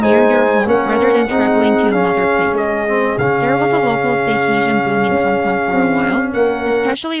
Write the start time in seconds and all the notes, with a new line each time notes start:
0.00 G#3 D#4 C5 G#5
0.65 A#3 C#4 A#4 F#5
1.27 C4 D#4 G#4
1.91 C#4 F5
2.52 G#3 D#5
2.87 C4
3.18 C#3 C#4 F5
5.09 C#4
5.72 C4
6.33 A#3 A#4 F#5